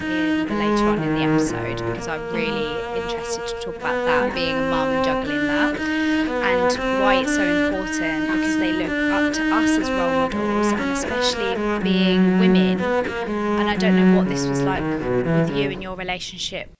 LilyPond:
\new Staff \with { instrumentName = "cello" } { \time 4/4 \tempo 4 = 122 dis'4 gis4 dis4 ais,4 | ais2.~ ais8. b16~ | b8. c'2 d'4 dis'16~ | dis'8. b4 c'4 d'4 dis'16~ |
dis'2 d'4 dis'4 | c'4 gis4 cis'8 b8 ais8 gis8 | fis2 b8 ais8 gis4 | fis4 cis4 dis8 b,8 e8 cis8 | }